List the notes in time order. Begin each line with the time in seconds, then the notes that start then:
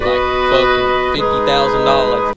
0.00 B3 F#4 B4 D#5
1.16 G#3 D#4 G#4 B4